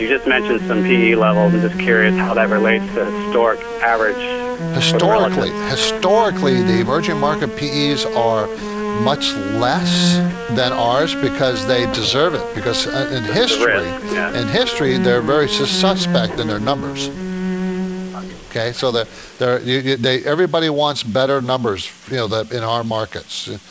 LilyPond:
\new Staff \with { instrumentName = "cello" } { \time 4/4 \tempo 4 = 105 ais8 gis8 fis4 f4 fis4 | g4 gis4 ais4 b4 | e4 fis8 gis8 a8 gis8 fis4 | gis4 a2 gis4 |
cis'4 f4 ais8 c'8 cis'4 | c'4 ais4 c'8 d'8 dis'8 cis'8 | c'8 gis8 cis'8 ais8 fis8 dis8 gis8 fis8 | f8 dis8 cis4 fis2 | }